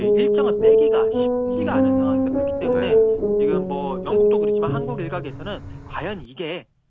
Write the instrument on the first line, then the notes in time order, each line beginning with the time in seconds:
tuba
0.00 G#3
0.60 A3
1.13 B3
1.72 C4
2.33 C#4
2.63 B3
2.88 A3
3.21 G#3
3.49 F#3
4.08 G#3
4.67 C#3